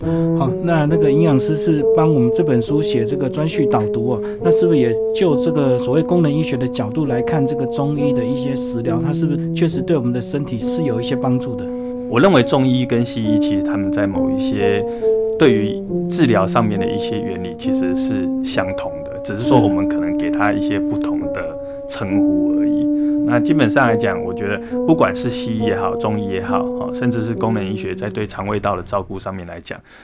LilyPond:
\new Staff \with { instrumentName = "tuba" } { \time 4/4 \tempo 4 = 68 e8 fis8 gis4 a4 gis8 fis8 | gis4 a4 b2 | ais4 b4 e4 fis4 | b2 cis'4 d'4 |
c'8 ais8 a8 g8 f4 ais4 | c'4 cis'4 d'2 | cis'4 d'2 ais4 | b4 ais4 b4 fis4 | }